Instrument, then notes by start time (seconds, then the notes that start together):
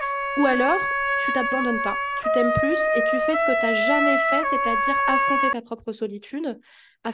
trumpet
0.00 C#5
2.23 D#5
3.32 E5
4.42 C#5